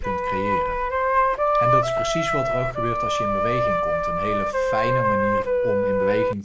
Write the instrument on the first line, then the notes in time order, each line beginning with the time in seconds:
flute
0.02 B4
0.90 C5
1.37 D5
1.82 E5
2.74 D5
4.52 C5
5.45 B4